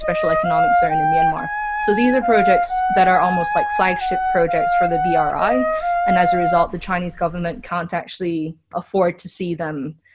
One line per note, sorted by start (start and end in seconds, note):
0.00 0.43 D#5
0.43 0.88 F5
0.89 1.33 G5
1.35 2.21 G#5
2.21 2.66 F5
2.67 3.11 F#5
3.11 3.99 G#5
3.99 4.43 F#5
4.46 4.88 F5
4.88 5.33 F#5
5.36 5.80 D#5
5.80 6.69 F5